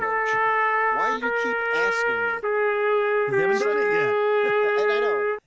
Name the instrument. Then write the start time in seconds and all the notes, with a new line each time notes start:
trumpet
0.00 A4
1.21 A#4
2.43 G#4
3.31 G4
3.59 G#4